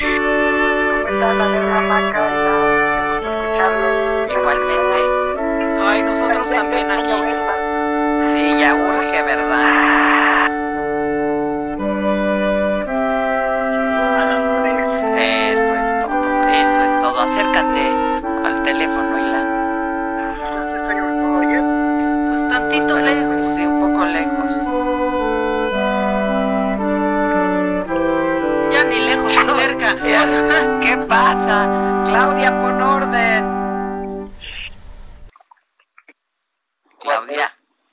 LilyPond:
<<
  \new Staff \with { instrumentName = "flute" } { \time 4/4 \tempo 4 = 56 d''4. e''8 fis''4 e''4 | d''4 e''4 fis''2~ | fis''2. d''4 | e''2~ e''8 f''8 g''4 |
a''4 g''2 fis''4~ | fis''1 | e''4 d''4 c''8 b'8 a'8 b'16 c''16 | a'4 g'2. | }
  \new Staff \with { instrumentName = "oboe" } { \time 4/4 a'4 b'8 cis''8 d''4 cis''4 | b'4 a'2.~ | a'2. b'4 | g'2 a'4 g'4 |
c''8 ais'8 a'2.~ | a'2. b'4~ | b'4 a'4 g'2 | fis'4 d'2. | }
  \new Staff \with { instrumentName = "clarinet" } { \time 4/4 fis'4 g'4 a'4. g'8 | fis'4 e'4 d'2~ | d'1 | c'2. d'4 |
dis'4 e'2 d'4~ | d'1 | b8 c'8 d'4 e'2 | d'8 c'8 b2. | }
  \new Staff \with { instrumentName = "bassoon" } { \time 4/4 d'4 g4 d4 a4 | b4 cis'4 d'2~ | d'2 d4 g4 | c'4 b4 a4 b4 |
c'4 cis'2 d'4~ | d'4 d4 d'8 cis'8 b8 a8 | g4. fis8 e8 d8 c4 | d4 g2. | }
>>